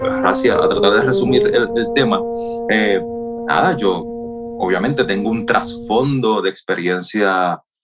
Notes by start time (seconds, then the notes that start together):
0.00 C4
0.53 A#3
0.74 G#3
1.00 G3
1.26 G#3
1.51 A#3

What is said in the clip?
gracias, a tratar de resumir el, el tema. Eh, nada, yo obviamente tengo un trasfondo de experiencia